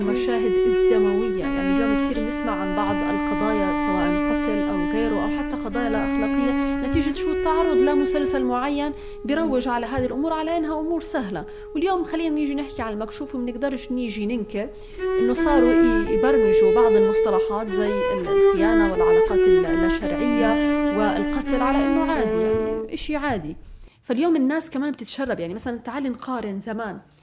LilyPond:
\new Staff \with { instrumentName = "viola" } { \time 4/4 \tempo 4 = 84 fis'2 cis'4 d'4~ | d'1 | cis'2 fis'2 | gis'1~ |
gis'1~ | gis'4 fis'8 e'4 a'4.~ | a'8. fis'16 b'8 g'8 e'8 a'8 fis'8 e'8 | d'2 cis'4 a4 | }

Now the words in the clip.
المشاهد الدموية. يعني اليوم كثير بنسمع عن بعض القضايا سواء قتل أو غيره أو حتى قضايا لا أخلاقية نتيجة شو؟ التعرض لمسلسل معين بيروج على هذه الأمور على إنها أمور سهلة. واليوم خلينا نيجي نحكي على المكشوف وبنقدرش نيجي ننكر إنه صاروا يبرمجوا بعض المصطلحات زي الخيانة والعلاقات اللا شرعيه والقتل على إنه عادي يعني شيء عادي. فاليوم الناس كمان بتتشرب يعني مثلا تعالي نقارن زمان